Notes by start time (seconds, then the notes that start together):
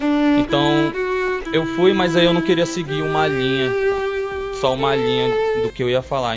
0.00 D4
0.48 E4
0.93 F#4
1.45 E4
2.87 G4
4.77 A4